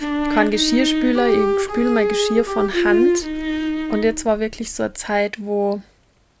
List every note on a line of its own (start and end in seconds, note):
0.00 0.51 D4
0.52 1.14 D#4
1.14 1.66 G4
1.69 2.45 G#4
2.46 2.72 G4
2.72 3.22 F4
3.22 4.24 D#4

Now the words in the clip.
keinen Geschirrspüler, ich spüle mein Geschirr von Hand. Und jetzt war wirklich so eine Zeit, wo